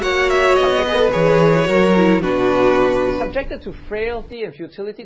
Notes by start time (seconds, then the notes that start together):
0.00 A#3 F#4 C#5 F#5
0.29 E5
0.55 B3 D#5
0.86 G#4 B4
0.97 A4
1.11 E3 G#4 C#5
1.64 F#3 F#4 A#4
1.96 E4
2.21 B2 D4 F#4 B4